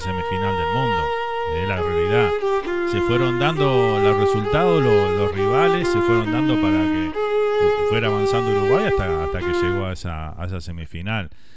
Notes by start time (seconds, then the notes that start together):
0.00 A#4
1.76 G#4
2.41 G4
2.66 F4
3.55 G4
4.43 G#4
5.36 G4
5.81 F4
6.24 D#4
7.14 G#4
8.02 G4
9.40 F4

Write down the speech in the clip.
semifinal del mundo. Es la realidad. Se fueron dando los resultados, los rivales, se fueron dando para que fuera avanzando Uruguay hasta, hasta que llegó a esa, a esa semifinal.